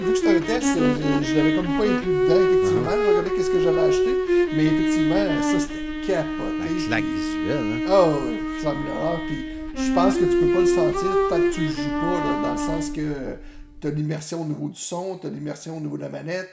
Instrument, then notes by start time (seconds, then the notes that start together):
viola
0.01 F#4
0.21 E4
0.43 D#4
0.60 C#4
0.77 B3
1.01 C#4
1.22 D#4
1.65 C#4
1.83 B3
2.02 F#4
2.84 G#4
3.27 F#4
4.27 F4
4.47 D#4
5.25 D4
5.69 D#4
9.74 C4
10.13 F4
10.93 G4
11.33 F4
11.53 D#4
11.75 D4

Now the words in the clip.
Vu que c'était un test, euh, je l'avais comme pas inclus dedans, effectivement. Uh-huh. Je regardais qu'est-ce que j'avais acheté. Mais effectivement, ça, c'était capoté. La claque Puis- visuelle, hein? Ah ouais, 100 000 Puis je pense que tu peux pas le sentir tant que tu le joues pas, là, dans le sens que tu as l'immersion au niveau du son, tu as l'immersion au niveau de la manette,